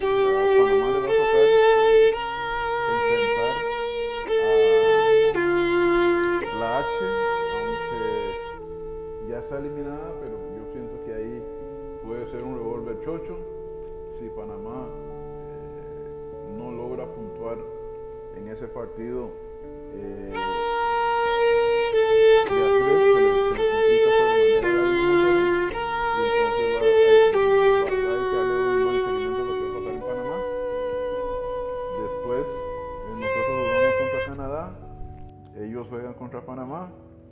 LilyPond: \new Staff \with { instrumentName = "violin" } { \time 4/4 \tempo 4 = 56 g'4 a'4 ais'2 | a'4 f'4 ais'2 | a'1~ | a'1~ |
a'2. ais'4~ | ais'8 a'8 g'4 a'4 f'4 | ais'4 a'8 g'8 fis'2 | b'2. c''4 | }